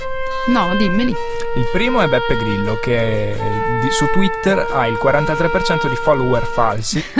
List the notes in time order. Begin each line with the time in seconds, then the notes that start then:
0.00 C5
1.11 A#4
3.38 A4
4.51 A#4